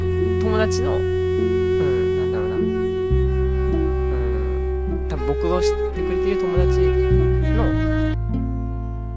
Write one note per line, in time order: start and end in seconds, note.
0.00 5.17 F#4
5.17 5.91 G#4
5.94 7.42 F#4
7.42 8.14 D#4